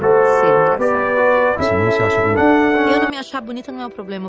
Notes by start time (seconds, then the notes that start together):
0.00 A3 F#4 A4 C5
0.77 B3 G4 B4 D5
1.16 F#4
1.55 C#4 E4 A4 E5
2.35 D4 F#5
2.75 C#4